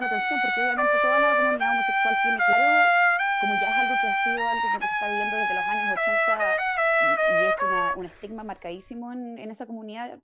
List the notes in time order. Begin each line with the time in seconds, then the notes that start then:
0.00 F#5
0.77 D5
1.59 G5
2.38 F5
3.18 G5
4.37 A#5
4.80 G#5
5.96 E5
6.39 D#5
6.58 F#5
6.77 E5
7.17 D#5
7.58 C#5